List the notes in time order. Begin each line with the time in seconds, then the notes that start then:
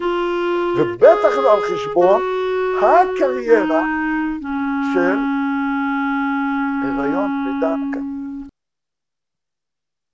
0.00 F4
0.99 G#4
1.98 F#4
3.44 D#4
4.40 C#4